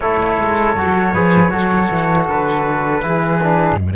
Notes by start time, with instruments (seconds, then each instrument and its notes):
0.00 cello A3, trombone E4, flute A4, trumpet C#5
0.38 cello G#3
0.76 cello F#3, trombone F#4
1.13 cello F3, trombone G#4, flute B4
1.50 cello F#3, trombone F#4, flute A4
1.90 cello E3
2.28 cello D3, trumpet B4
3.01 cello E3, trombone E4, flute G#4
3.42 trombone D4